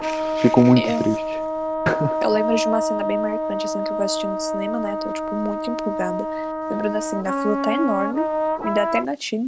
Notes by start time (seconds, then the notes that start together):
0.00 D#4
7.24 C#4
8.14 D#4
8.62 E4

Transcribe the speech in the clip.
fico muito Eu- triste. Eu lembro de uma cena bem marcante, assim, que eu vou assistindo no cinema, né? Tô, tipo, muito empolgada. Lembro, assim, da fila tá enorme. Me dá até gatilho